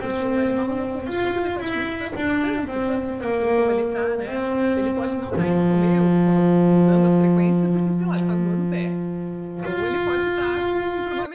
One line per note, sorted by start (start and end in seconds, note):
0.00 1.06 C4
1.06 1.59 F4
1.59 2.13 E4
2.15 2.67 D4
2.67 3.20 C4
3.20 4.26 A#3
4.26 5.33 C4
5.36 9.64 F3
9.65 11.25 F4